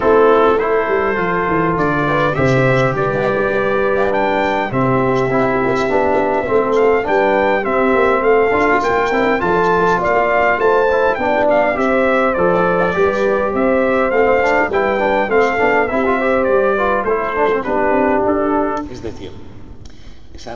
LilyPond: <<
  \new Staff \with { instrumentName = "trumpet" } { \time 4/4 \tempo 4 = 102 a'4 c''2 d''4 | e''4 d''2 g''4 | e''2.~ e''8 f''8 | g''4 e''4 f''4 g''4 |
a''4 f''4 a''4 g''8 f''8 | e''4 d''2 e''4 | f''4 g''4 f''4 e''4 | d''4 c''4 b'4 a'4 | }
  \new Staff \with { instrumentName = "horn" } { \time 4/4 e'4 a'2~ a'8 b'8 | c''4 b'2. | g'2. a'4 | b'4 g'4 a'4 ais'4 |
a'4 d''4 c''4 d''4 | c''2 b'4 c''4~ | c''4 b'4 a'4 g'8 c''8~ | c''8 b'8 a'4 g'2 | }
  \new Staff \with { instrumentName = "trombone" } { \time 4/4 c'4 e'4 f'2 | g'2. d'4 | c'4 e'4 d'4 c'4 | d'4 c'4. f'4 e'8 |
f'2~ f'8 e'8 d'4 | g'4 a'4 g'2 | c'8 d'8 e'8 d'8 c'8 d'8 e'16 f'16 g'8~ | g'8 f'8 e'8 d'16 c'16 d'2 | }
  \new Staff \with { instrumentName = "tuba" } { \time 4/4 a4. g8 f8 e8 d4 | c4 g2. | c4 c'4 b4 a4 | g4 c'8 ais8 a8 d'8 ais8 c'8 |
f4 ais4 a4 b4 | c'4 f4 g4 c'4 | a4 g4 a8 b8 c'4 | g4 a4 b8 c'8 d'4 | }
>>